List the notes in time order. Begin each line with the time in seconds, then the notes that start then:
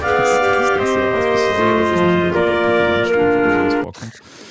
0.00 B3 G#4 D5 F5
0.40 G4
0.77 C4 C5 D#5
1.14 A#3
1.57 A3 F4
1.93 F3
2.33 A#3 A#4 D5
3.06 F4 A#4
3.14 D4
3.47 G#3